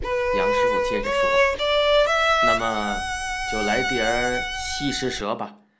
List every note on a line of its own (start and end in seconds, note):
0.03 1.03 B4
1.03 1.55 C#5
1.58 2.07 D5
2.07 2.59 E5
2.59 5.20 F#5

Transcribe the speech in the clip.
杨师傅接着说：“那么就来点儿西施舌吧，